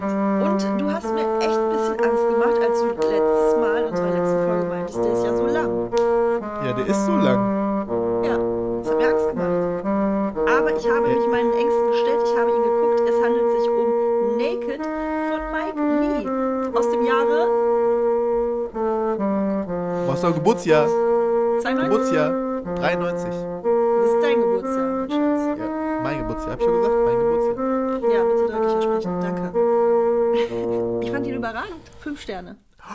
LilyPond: \new Staff \with { instrumentName = "bassoon" } { \time 4/4 \tempo 4 = 61 g4 a4 ais4 dis4 | f4 ais,4 ais8 gis8 g4 | ais,4 dis8 f8 g8 dis8 ais4~ | ais2. dis'4 |
d'8 c'8 ais2 a8 g8 | f4 ais4 c'4 f4 | ais4 c'8 d'8 dis'4 ais4 | c'8 ais8 a8 f8 ais4 ais,4 | }